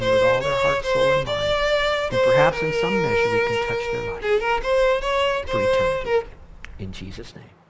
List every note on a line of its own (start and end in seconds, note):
0.00 0.40 C5
0.40 0.82 C#5
0.83 1.25 C5
1.26 2.10 D5
2.11 2.51 C5
2.51 4.19 A#4
4.21 4.40 G#4
4.40 4.61 A#4
4.62 5.01 C5
5.01 5.43 C#5
5.47 6.04 C5
6.04 6.25 A#4